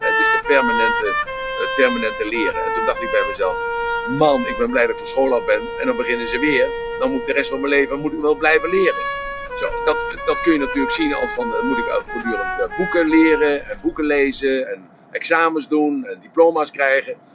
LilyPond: \new Staff \with { instrumentName = "oboe" } { \time 4/4 \tempo 4 = 142 a'4 ais'4. d''8 c''4~ | c''4. ais'8 a'4 c''4 | ais'2 c''4 ais'4~ | ais'1~ |
ais'1 | cis''2~ cis''8 b'8 ais'4 | cis''4 b'8 ais'8 gis'4 ais'4~ | ais'8 gis'8 fis'4 gis'4 ais'4 | }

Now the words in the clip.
Dus de permanente, het permanente leren. En toen dacht ik bij mezelf, man, ik ben blij dat ik van school af ben. En dan beginnen ze weer. Dan moet ik de rest van mijn leven moet ik wel blijven leren. Zo, dat, dat kun je natuurlijk zien als van, moet ik voortdurend boeken leren en boeken lezen en examens doen en diploma's krijgen.